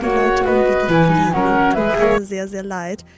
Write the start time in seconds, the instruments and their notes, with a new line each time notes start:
0.00 double bass A#3, viola F#4, oboe C#5, flute F#5
0.44 double bass B3, oboe B4, flute D#5
0.88 double bass E3, viola E4, flute G#5
1.08 viola D#4
1.32 double bass F#3, viola C#4, oboe A#4, flute F#5
1.74 double bass G#3, viola G#4, oboe B4, flute E5
1.99 double bass A#3, oboe C#5